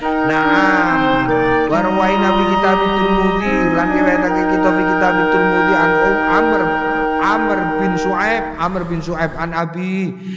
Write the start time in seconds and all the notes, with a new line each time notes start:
0.00 D#4 A#4 G5
0.42 D4
0.85 C4 C5
1.26 A#3 D5
1.69 G3 D#5 A#5
2.14 F4
2.59 G4
3.39 C4 D#4 G#5
3.87 D4
4.25 D#4 A#4 G5
5.14 D#3